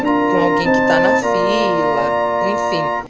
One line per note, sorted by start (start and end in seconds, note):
0.00 0.61 D4
0.00 0.64 F4
0.00 0.64 A#4
0.00 0.65 A#5
0.64 1.21 C4
0.64 1.22 D#4
0.64 1.21 C5
0.64 1.22 A5
1.21 3.03 A#3
1.21 3.04 F4
1.21 3.03 D5
1.21 3.04 A#5